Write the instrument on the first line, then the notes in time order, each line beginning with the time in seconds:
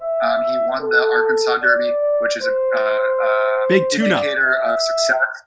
horn
0.00 E5
0.79 A4
1.61 D5
2.40 C5
3.99 D5
4.42 E5